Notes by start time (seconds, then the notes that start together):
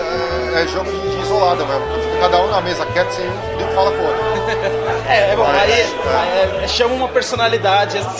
0.00 F#4
0.85 G4
1.69 A4
2.55 B4
3.37 A4
5.05 B4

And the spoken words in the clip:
é, é jogo de, de isolado mesmo. Cada um na mesa quieto sem um, fala com o outro. É, é bom, Mas, aí é. é, chama uma personalidade.